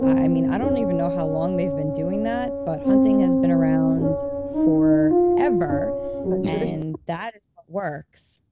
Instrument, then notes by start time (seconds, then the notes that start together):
tuba
0.00 C4
0.62 C#4
2.84 C4
4.00 C#4
4.54 D#4
5.10 F4
5.69 C#4
6.24 F#3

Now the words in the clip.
I, I mean, I don't even know how long they've been doing that, but hunting has been around forever, and that is what works.